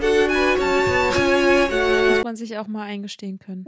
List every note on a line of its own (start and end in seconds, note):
0.00 0.56 D4
0.00 1.11 F#4
0.00 0.28 A4
0.00 0.28 F#5
0.28 0.56 B4
0.28 0.56 G#5
0.56 0.86 C#4
0.56 2.23 C#5
0.56 1.13 A5
0.87 1.15 B3
1.11 1.70 C#4
1.11 1.67 F4
1.11 1.69 G#5
1.69 2.23 A3
1.69 2.23 F#4
1.69 2.23 F#5